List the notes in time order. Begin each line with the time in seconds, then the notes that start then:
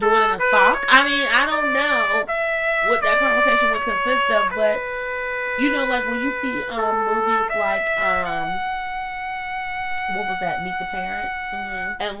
0.01 A4
0.39 B4
0.73 C#5
1.50 D5
2.27 E5
3.01 D5
3.74 C#5
4.50 B4
6.77 A4
7.49 E5
8.25 F#5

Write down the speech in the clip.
do it in a sock. I mean, I don't know what that conversation would consist of, but you know, like when you see um movies like um what was that? Meet the Parents, and